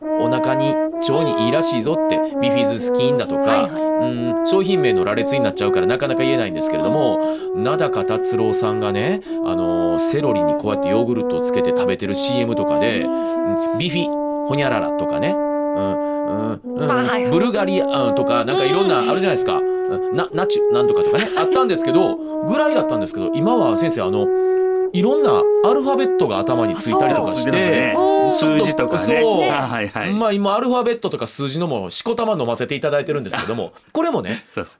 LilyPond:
\new Staff \with { instrumentName = "horn" } { \time 4/4 \tempo 4 = 65 dis'4 e'4 dis'8 cis'8 b8 cis'8 | dis'8 e'8 fis'8 cis'8 fis'8 e'8 dis'4 | fis'2 e'4 d'8 cis'8 | b4 cis'8 d'8 e'4 d'4~ |
d'2 b4 cis'4 | fis'2 gis'4 fis'8 e'8 | dis'4 e'4 fis'4 gis'4 | fis'8 e'8 dis'2. | }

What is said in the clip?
お腹に腸にいいらしいぞって、ビフィズス菌だとか、はいはい。うん、商品名の羅列になっちゃうからなかなか言えないんですけれども、名高達郎さんがね、あのセロリにこうやってヨーグルトをつけて食べてる CM とかで、うん。ビフィホニャララとかね、うんうんブルガリアンとかなんかいろんなあるじゃないですか、うんなナチュなんとかとかねあったんですけどぐらいだったんですけど今は先生あのいろんなアルファベットが頭についたりとかして数字とかね。そう。まあ今アルファベットとか数字のもしこたま飲ませていただいてるんですけども これもね。